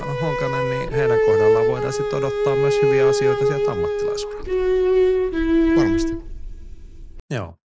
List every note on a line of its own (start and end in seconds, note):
0.00 0.88 B4
0.91 1.74 A4
1.74 4.39 G#4
4.46 5.32 F#4
5.32 6.20 E4